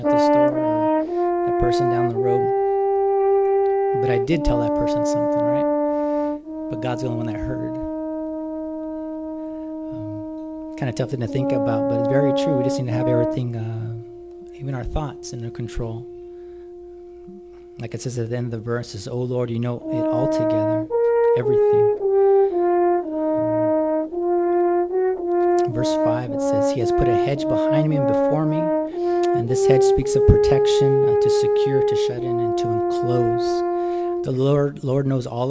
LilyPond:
\new Staff \with { instrumentName = "horn" } { \time 4/4 \tempo 4 = 56 d'8 dis'8 f'4 g'2 | d'2 dis'2~ | dis'2~ dis'8 cis'4. | dis'8 f'2.~ f'8~ |
f'2~ f'8 dis'4 ais'8 | gis'8 g'8 f'8 dis'4 f'8. fis'16 f'8 | dis'8 cis'8 f'8 dis'8 cis'8 dis'8 f'8 g'8 | gis'2 f'2 | }